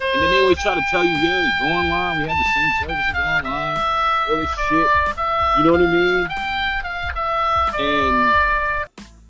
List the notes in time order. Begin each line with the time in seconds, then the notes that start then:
0.00 C5
0.56 G5
2.28 A5
2.88 G5
3.13 F5
3.44 E5
4.56 D5
5.16 E5
5.72 F5
6.28 G5
6.83 F5
7.15 E5
7.72 D5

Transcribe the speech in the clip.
And then they always try to tell you, yeah, you go online. We have the same services online. All this shit. You know what I mean? And